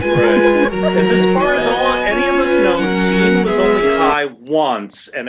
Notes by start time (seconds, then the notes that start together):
0.00 G#3 F4 B4 G#5
0.68 F#3 F#4 A#4 A#5
1.39 B3 D#5 G#5
2.09 C#4 F4 C#5
2.43 B4
2.76 F#3 C#4 A#4 F#5
3.45 G#3 B3 G#4 E5
3.80 A#3 C#4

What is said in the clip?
right. Because as far as all any of us know, Gene was only high once, and